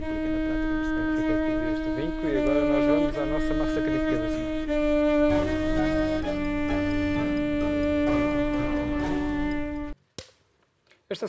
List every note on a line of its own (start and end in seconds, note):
0.00 2.34 D#4
2.34 3.12 D4
3.12 4.67 D#4
4.67 5.45 D4
5.45 6.23 D#4
6.24 9.93 D4